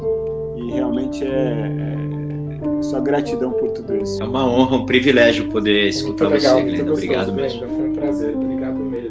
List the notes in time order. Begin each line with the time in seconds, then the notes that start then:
0.00 A3
0.70 D4
1.31 D3
2.61 D4
3.24 A#3
3.50 A3
3.86 G3
4.50 C4
5.15 D4
5.47 D#4
6.41 D4
7.07 A#3
7.67 D#4
8.00 D4
8.32 C4